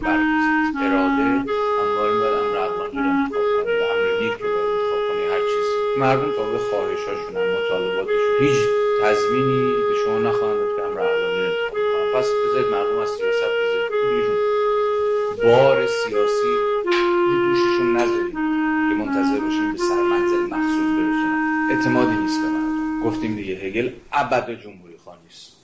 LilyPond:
\new Staff \with { instrumentName = "clarinet" } { \time 4/4 \tempo 4 = 82 dis'4 cis'4 gis'2 | cis'8 gis'8 ais'4 gis'2~ | gis'2 ais'4 gis'4~ | gis'2. ais'4 |
gis'2 ais'4 gis'4~ | gis'4 ais'4 gis'4 f'4~ | f'4 dis'4 cis'8 dis'8 f'4 | dis'1 | }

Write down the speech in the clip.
برگزید. اراده همواره باید امر عقلانی رو انتخاب کنه یا امر نیک رو باید انتخاب کنه هر چیزی. مردم تابع خواهشاشون هم مطالباتشون هیچ تضمینی به شما نخواهند داد که امر عقلانی رو انتخاب می‌کنن. پس بذارید مردم از سیاست بذارید بیرون. بار سیاسی رو دوششون نذاریم که منتظر باشیم به سرمنزل مقصود برسونن. اعتمادی نیست به مردم. گفتیم دیگه هگل ابد جمهوری خواهی نیست.